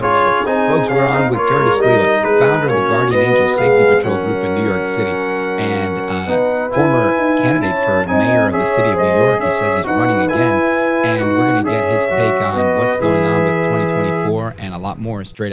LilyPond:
<<
  \new Staff \with { instrumentName = "trumpet" } { \time 4/4 \tempo 4 = 134 cis''4 gis''4 f''4 cis''4 | dis''4 b'4 cis''4 dis''4 | f''4 fis''2.~ | fis''2. gis''4~ |
gis''4 a''4 gis''4 e''4 | dis''4 e''4 fis''4 gis''4~ | gis''4 fis''4 e''2 | dis''4 e''2. | }
  \new Staff \with { instrumentName = "horn" } { \time 4/4 gis'2. ais'4~ | ais'4 gis'4 fis'2 | gis'4 ais'2.~ | ais'2 b'2~ |
b'4 cis''4 dis''4 cis''4 | c''4 cis''4 b'2~ | b'2 cis''2 | b'1 | }
  \new Staff \with { instrumentName = "trombone" } { \time 4/4 f'4 dis'4 cis'8 dis'8 f'4 | dis'2 cis'4 b4~ | b4 cis'2.~ | cis'2 dis'4 e'4~ |
e'2 dis'4 gis'4~ | gis'2 fis'4 e'4~ | e'4 fis'4 gis'4 fis'4~ | fis'4 gis'2. | }
  \new Staff \with { instrumentName = "tuba" } { \time 4/4 cis'4 c'4 cis'8 c'8 ais8 gis8 | g4 gis4 ais4 b4 | gis4 fis2.~ | fis2 b4 e'4 |
dis'4 cis'4 c'4 cis'4 | gis4 cis'4 dis'4 e'4~ | e'4 dis'4 cis'4 fis4 | b4 e2. | }
>>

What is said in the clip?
love it. Folks, we're on with Curtis Sliwa, founder of the Guardian Angel Safety Patrol Group in New York City and uh, former candidate for mayor of the city of New York. He says he's running again, and we're going to get his take on what's going on with 2024 and a lot more straight